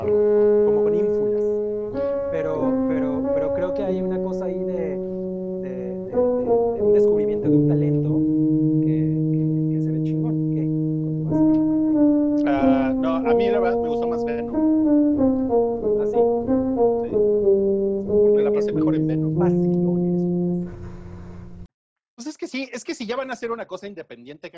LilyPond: \new Staff \with { instrumentName = "tuba" } { \time 4/4 \tempo 4 = 93 gis2. cis'4 | c'4 cis'4 fis2~ | fis4. b8 ais8 gis4 d8~ | d8 dis2.~ dis8~ |
dis4. dis'4 d'4 c'8~ | c'8 ais2 dis'8 d'8 c'8 | ais8 gis8 ais8 c'8 ais8 gis8 g4 | gis4 dis4 f2 | }